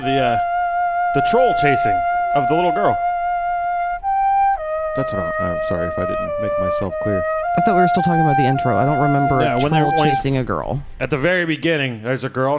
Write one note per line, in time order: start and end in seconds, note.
0.00 4.00 F5
4.01 4.56 G5
4.56 6.27 D#5
6.27 6.84 D5
6.88 7.42 D#5
7.42 7.97 F5
7.97 8.54 G5
8.54 9.68 F5
9.69 10.26 G5